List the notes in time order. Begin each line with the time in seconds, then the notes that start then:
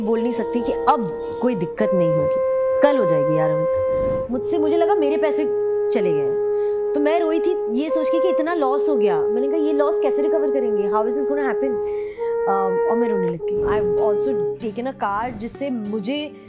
0.00 A#4
1.78 C5
4.32 G#4
7.87 C5
8.48 G#4
12.16 A#4
13.39 G#4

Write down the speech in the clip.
बोल नहीं सकती कि अब कोई दिक्कत नहीं होगी। कल हो जाएगी यार अमित। मुझसे मुझे लगा मेरे पैसे चले गए हैं। तो मैं रोई थी ये सोच के कि इतना लॉस हो गया। मैंने कहा ये लॉस कैसे रिकवर करेंगे? How is is gonna happen और मैं रोने लग गई। I also taken a car जिससे मुझे